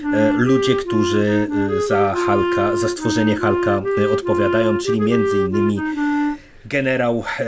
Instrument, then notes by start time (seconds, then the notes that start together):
clarinet
0.00 D4
0.42 G4
0.84 F4
1.24 D#4
1.46 D4
1.68 G#4
1.88 G4
2.12 F4
2.97 D#4
3.37 F4
3.81 G4
4.22 F4
4.84 G4
4.97 G#4
5.08 G4
5.50 F4
5.73 D#4
5.93 D4